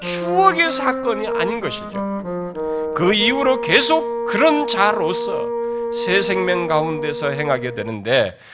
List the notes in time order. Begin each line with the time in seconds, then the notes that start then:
0.01 F3
0.62 C4
1.25 A#3
1.60 G#3
1.91 G3
2.22 F3
2.53 D#3
3.17 A#3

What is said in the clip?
추억의 사건이 아닌 것이죠. 그 이후로 계속 그런 자로서 새 생명 가운데서 행하게 되는데